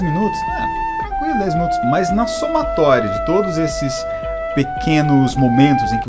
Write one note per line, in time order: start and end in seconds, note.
0.00 1.06 A5
1.09 1.44 G5
1.44 2.15 F5
2.15 4.60 E5
4.60 5.31 F#5
5.34 6.04 G5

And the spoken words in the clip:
minutos? É, tranquilo, 10 minutos. Mas na somatória de todos esses pequenos momentos em que